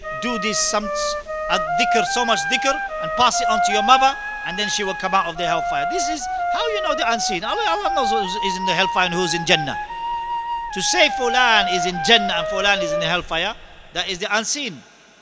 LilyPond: \new Staff \with { instrumentName = "flute" } { \time 4/4 \tempo 4 = 146 dis''2 d''4 dis''4 | f''4 g''2 dis''4 | f''4 g''4 gis''2~ | gis''4 f''2 fis''8 f''8 |
dis''4 f''8 fis''8 gis''4 g''4 | ais''2 gis''4 g''8 gis''8 | ais''2 gis''4 g''4 | f''4 g''8 f''8 dis''4 d''4 | }